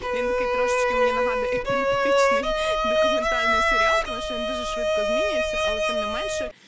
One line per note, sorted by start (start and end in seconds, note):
0.02 1.64 B4
1.64 2.43 C#5
2.43 3.22 D#5
3.22 4.03 E5
4.05 6.49 D#5